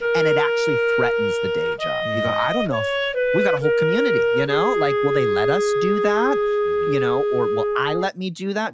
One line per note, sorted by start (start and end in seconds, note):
0.00 1.78 A#4
1.78 2.68 D#5
2.69 3.14 C#5
3.14 3.59 B4
3.60 4.47 A#4
4.47 8.06 G#4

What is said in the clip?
and it actually threatens the day job. You go, Mhm. I don't know if we've got a whole community, you know, like, will they let us do that? Mhm. You know, or will I let me do that?